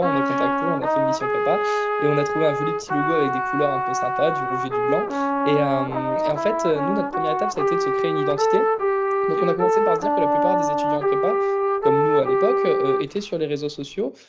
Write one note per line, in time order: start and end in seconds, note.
0.01 0.82 C#4
0.82 1.20 D#4
1.20 2.83 G#4
2.89 4.71 F#4
4.71 5.08 G#4
5.08 5.90 C#4
5.94 6.34 D#4
6.34 6.74 E4
6.74 7.13 C#4
7.13 7.53 F#4
7.58 8.37 G4
8.37 8.78 A4
8.79 9.58 G4
9.58 9.99 A4
10.01 11.00 D4
11.00 11.82 G4
11.82 12.22 A4
12.24 13.06 G4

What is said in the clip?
On a contacté, on a fait Mission Prépa et on a trouvé un joli petit logo avec des couleurs un peu sympas, du rouge et du blanc. Et, en fait, nous, notre première étape, ça a été de se créer une identité. Donc, on a commencé par se dire que la plupart des étudiants en prépa comme nous à l'époque, euh, étaient sur les réseaux sociaux